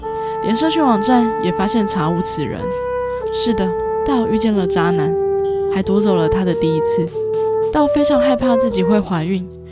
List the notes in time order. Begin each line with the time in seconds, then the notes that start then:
0.01 A4
2.58 B4
3.21 A4
4.52 G4
5.82 A4
6.43 A#4
7.11 A4
7.76 D5
8.40 C5
8.70 A#4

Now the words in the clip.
连社区网站也发现查无此人。是的，道遇见了渣男，还夺走了他的第一次。道非常害怕自己会怀孕，